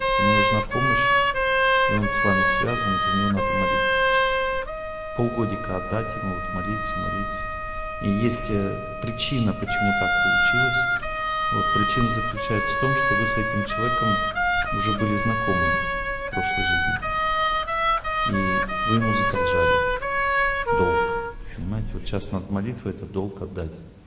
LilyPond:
\new Staff \with { instrumentName = "oboe" } { \time 4/4 \tempo 4 = 90 c''4 cis''4 c''4 cis''4 | dis''4 c''2 dis''4~ | dis''1~ | dis''2~ dis''8 f''4.~ |
f''8 dis''2 cis''4.~ | cis''8 dis''4 f''8 dis''8 cis''4.~ | cis''8 fis''4 dis''4 e''8 dis''8 cis''8 | dis''8 cis''8 b'4 cis''4 ais'4 | }